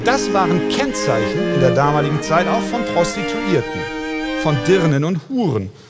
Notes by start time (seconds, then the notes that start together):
0.00 G#2 C4 D#4 G#4
0.88 G#3 D#4 G#4 C5
1.11 G3
1.34 F3 F4 D5
1.79 D#3 A#3 G4 D#5
2.13 G#4
2.22 G3 D#4 A#4
2.70 G#3 C5 F5
3.13 A#3 D4 A#4
3.55 D#4 G5
4.24 C5
4.47 B3 D4 D5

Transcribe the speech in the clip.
Das waren Kennzeichen in der damaligen Zeit auch von Prostituierten, von Dirnen und Huren,